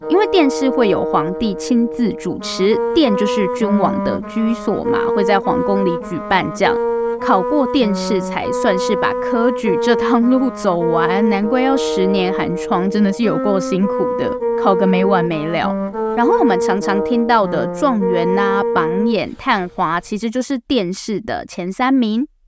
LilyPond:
\new Staff \with { instrumentName = "bassoon" } { \time 4/4 \tempo 4 = 100 dis1 | gis8 ais8 b4 g4 gis4 | ais4 b4 gis4 ais4 | b4 fis4 b2 |
ais4 gis4 ais4 dis4~ | dis2 c'4 b4 | ais4. gis8 g8 a8 ais4 | dis4 f4 ais2 | }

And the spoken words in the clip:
因为殿试会有皇帝亲自主持，殿就是君王的居所嘛，会在皇宫里举办。这样考过殿试，才算是把科举这趟路走完。难怪要十年寒窗，真的是有够辛苦的，考个没完没了。然后我们常常听到的状元呐、榜眼、探花，其实就是殿试的前三名。